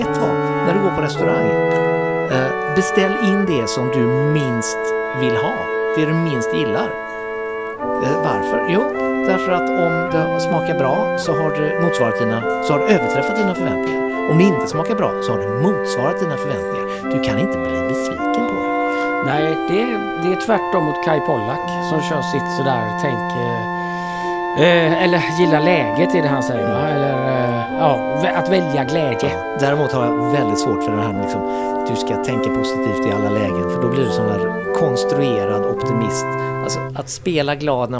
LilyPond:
<<
  \new Staff \with { instrumentName = "trumpet" } { \time 4/4 \tempo 4 = 52 fis''4 e''4 d''4 cis''4~ | cis''2~ cis''8. d''4 e''16~ | e''16 f''8 g''4 d''4 f''4 e''16~ | e''8. d''2 e''4 f''16~ |
f''8. g''4 a''2~ a''16~ | a''2. g''4~ | g''2 f''2 | e''4 d''2 c''4 | }
  \new Staff \with { instrumentName = "horn" } { \time 4/4 a'4 gis'4 a'2~ | a'2~ a'8. g'4~ g'16~ | g'8. c''4 b'4 a'4 g'16~ | g'16 a'8 b'2 c''4 b'16~ |
b'8. c''2.~ c''16~ | c''2 d''2 | c''4 ais'8 a'4. g'4~ | g'4 a'4 g'2 | }
  \new Staff \with { instrumentName = "trombone" } { \time 4/4 cis'4 b4 fis'4 e'4~ | e'2~ e'8. d'4 c'16~ | c'4.~ c'16 g'4 c'8 d'8 e'16~ | e'16 f'8 g'2. f'16~ |
f'8. g'4 f'2~ f'16~ | f'2. g'8 f'8 | dis'4 e'4 f'4 d'4 | c'4. b16 a16 b4 e'4 | }
  \new Staff \with { instrumentName = "tuba" } { \time 4/4 d4 e4 fis8 gis8 a4~ | a2~ a8. b4 c'16~ | c'8. e8 f8 g4 a8 b8 c'16~ | c'8. g2 c'4 d'16~ |
d'8. e'4 f'4 f4~ f16~ | f4 f'8 e'8 d'8 c'8 ais4 | c'4 cis'4 d'4 b4 | c'4 f4 g4 c4 | }
>>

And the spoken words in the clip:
ett var, när du går på restaurang, eh, beställ in det som du minst vill ha. Det du minst gillar. Varför? Jo, därför att om det smakar bra så har det motsvarat dina, så har det överträffat dina förväntningar. Om det inte smakar bra så har det motsvarat dina förväntningar. Du kan inte bli besviken på det. Nej, det är, det är tvärtom mot Kai Pollak som kör sitt sådär tänk... Eh, Eh, eller gilla läget är det han säger va? Eller eh, ja, att välja glädje. Däremot har jag väldigt svårt för det här med liksom, du ska tänka positivt i alla lägen. För då blir det sån här konstruerad optimist. Alltså att spela glad när